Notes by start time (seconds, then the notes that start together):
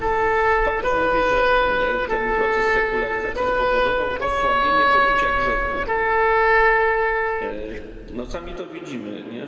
0.00 A4
0.83 B4
2.08 A4
3.35 B4
4.20 C#5
5.86 A4